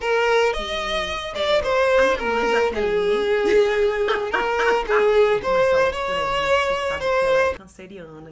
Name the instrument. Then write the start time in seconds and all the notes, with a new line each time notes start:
violin
0.00 A#4
0.53 D#5
1.35 D5
1.63 C5
2.18 A#4
2.74 G#4
4.31 A#4
4.87 G#4
5.43 C5
5.92 C#5
7.00 C5